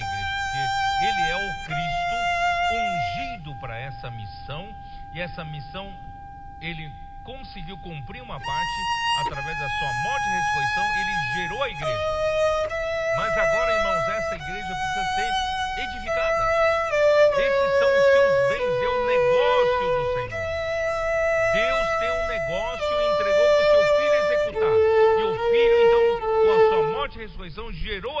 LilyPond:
\new Staff \with { instrumentName = "violin" } { \time 4/4 \tempo 4 = 71 g''2 f''2 | g''1~ | g''2 ais''4 gis''4~ | gis''2 dis''4 e''4~ |
e''4 fis''2 e''4 | d''8 cis''4. b'2 | e''2. d''4~ | d''4 a'4 ais'4 a'4 | }